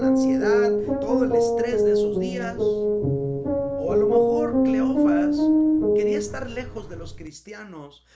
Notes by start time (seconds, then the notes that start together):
0.00 C4
0.40 G#3
0.87 C#4
1.08 C4
1.30 A#3
1.71 G#3
2.13 F#3
2.58 G#3
3.03 C#3
3.44 C#4
3.88 G#3
4.09 A#3
4.52 C4
4.94 D4
5.37 D#4
5.81 G#3